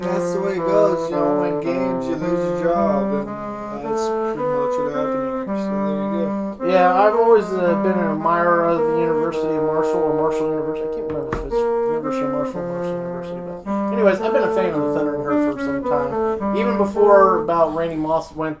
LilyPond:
\new Staff \with { instrumentName = "bassoon" } { \time 4/4 \tempo 4 = 110 f4 e4 d4 c4 | f4 g4 gis4 a4 | b4 c'4 g2 | c'4 ais8 gis8 g4 gis4 |
ais4 dis2.~ | dis4 ais4 c'4 f4~ | f4 g4 a4 d4 | d'8 cis'8 b8 a8 g4 a4 | }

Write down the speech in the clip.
that's the way it goes. You know, win games, you lose your job, and that's pretty much what happened here. So there you go. Yeah, I've always uh, been an admirer of the University of Marshall or Marshall University. I can't remember if it's University of Marshall or Marshall University, but anyways, I've been a fan of the Thundering Herd for some time. Even before about Randy Moss went